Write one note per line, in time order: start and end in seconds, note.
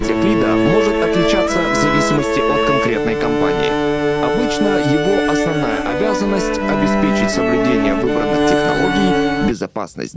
0.00 0.72 A2
0.00 2.91 E4
0.00 1.47 A4
0.00 1.11 C#5
0.72 1.45 A3
1.11 1.47 D5
1.47 2.21 G#3
1.47 2.20 B4
1.47 2.17 E5
2.17 2.94 A3
2.17 5.84 A4
2.17 2.90 C#5
2.91 5.12 D3
2.91 7.30 D4
2.91 6.57 F#5
5.12 5.49 D4
5.50 5.85 C#4
5.84 6.22 B3
5.84 7.31 B4
6.22 6.59 A3
6.59 7.32 G3
6.59 8.06 E5
7.31 8.05 A3
7.31 8.04 C#4
7.31 9.52 A4
8.05 9.51 D3
8.05 8.75 D4
8.05 9.52 F#5
8.75 9.48 C#4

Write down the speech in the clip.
техлида может отличаться в зависимости от конкретной компании. Обычно его основная обязанность— обеспечить соблюдение выбранных технологий, безопасность